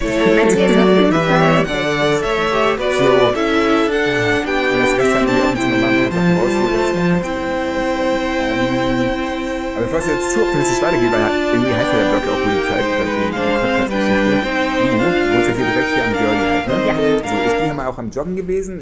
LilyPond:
<<
  \new Staff \with { instrumentName = "violin" } { \time 4/4 \tempo 4 = 108 cis''4 d''4 e''4 fis''4 | e''4 d''4 e''4 fis''4 | g''4 e''8 a''8 g''4 a''4~ | a''4 g''2.~ |
g''2 a''2~ | a''4 g''2. | f''4 g''2 f''4 | g''4 f''4 dis''4 f''4 | }
  \new Staff \with { instrumentName = "violin" } { \time 4/4 a'2 b'8 cis''8 d''4 | cis''4 b'4 a'2 | g'2 c''2~ | c''1~ |
c''1 | d''2 g'4 c''8 b'8 | c''4 b'4 c''4. ais'8~ | ais'2 c''8 a'8 ais'4 | }
  \new Staff \with { instrumentName = "viola" } { \time 4/4 e'4 fis'4 g'4 a'4~ | a'8 g'8 fis'4 e'4 d'4~ | d'4 c'8 d'8 e'4 f'4~ | f'4 e'2.~ |
e'2 f'2~ | f'4 d'4 dis'2 | d'8 c'8 d'4 dis'4 f'4 | dis'4 d'4 c'4 d'4 | }
  \new Staff \with { instrumentName = "cello" } { \time 4/4 a4 fis4 e4 d4 | a4 b4 cis'4 d'4 | b4 c'4 c4 f8 g8 | a8 f8 c'2.~ |
c'2 f'4 e'4 | d'4 b4 c'8 ais8 gis4~ | gis4 g4 c'4 d'4 | dis'4 ais4 dis4 ais4 | }
>>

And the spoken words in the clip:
Ja, mein Tee ist auf jeden Fall der klügste von allen. Jo. Wenn man das Rest dann irgendwie ab und zu nochmal ein paar Sachen rausholt, dann ist ja auch ganz gut an Erfahrungswerten. Ähm, aber bevor es jetzt zu optimistisch weitergeht, weil irgendwie heißt ja der Blog ja auch gute Zeit oder die, die Podcast-Geschichte. Du wohnst ja hier Ja. direkt hier am Girlie halt, ne? Ja. So, ich bin ja mal auch am Joggen gewesen.